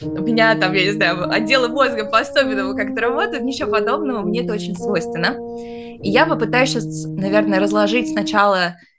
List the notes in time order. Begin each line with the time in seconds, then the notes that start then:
0.01 D#3
1.22 D#4
1.79 C#4
2.39 C4
2.99 A#3
3.61 G#3
4.20 F3
4.79 A#3
6.02 D#3
7.22 D#4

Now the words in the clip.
меня там, я не знаю, отделы мозга по-особенному как-то работают, ничего подобного, мне это очень свойственно. И я попытаюсь сейчас, наверное, разложить сначала,